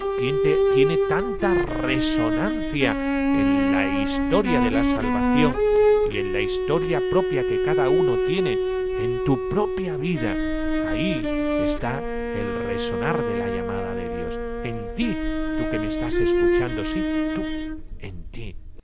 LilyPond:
\new Staff \with { instrumentName = "viola" } { \time 4/4 \tempo 4 = 108 g'2~ g'8 f'8 dis'4~ | dis'4 cis'2. | b8 cis'8 b4 gis'4 fis'4~ | fis'1~ |
fis'2~ fis'16 dis'4.~ dis'16~ | dis'16 d'4 ais2~ ais8.~ | ais2. dis'4~ | dis'4 f'4 dis'2 | }